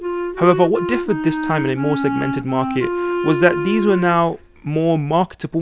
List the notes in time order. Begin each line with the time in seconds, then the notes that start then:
0.00 F4
0.33 F#4
0.71 F4
1.06 D#4
1.73 C#4
2.44 C4
2.79 F4